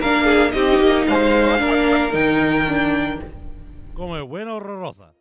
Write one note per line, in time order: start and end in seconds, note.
0.00 0.53 A#3
0.00 0.52 D4
0.00 0.24 A#4
0.00 0.51 F5
0.24 0.51 G#4
0.51 0.79 C4
0.51 1.57 D#4
0.51 1.07 G4
0.51 1.04 D#5
0.79 1.06 A#3
1.07 1.61 G#3
1.07 1.60 C5
1.07 2.13 F5
1.57 2.13 A#3
1.57 2.10 D4
1.57 3.19 A#4
2.11 3.19 D#3
2.11 2.64 D#4
2.11 3.20 G5
2.67 3.20 D4